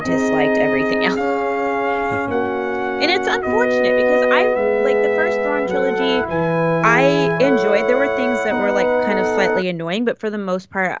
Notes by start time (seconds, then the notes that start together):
0.00 C4 D#4 G#4 D#5
1.16 C#4 F5
2.28 A#3 F#4 F#5
3.42 B3 D#5
4.55 G#3 G#4 E5
5.66 F#3 A4 F#5
5.97 E4
6.28 E3 B4 G#5
6.82 G#4
7.36 A3 C#5 F#5
8.49 B3 D#4 B4
9.06 A4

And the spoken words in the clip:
disliked everything else. and it's unfortunate because I like the first Thrawn trilogy. I enjoyed. There were things that were like kind of slightly annoying, but for the most part,